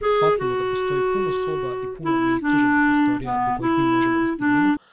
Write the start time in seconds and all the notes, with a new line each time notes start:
0.01 G#4
0.37 F#4
2.02 E4
2.41 D4
3.22 B3
3.59 E4
4.37 D4